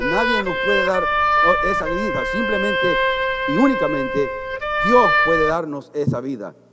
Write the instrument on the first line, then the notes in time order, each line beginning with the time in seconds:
oboe
0.00 B4
0.45 C5
0.92 D5
1.84 C5
4.60 D5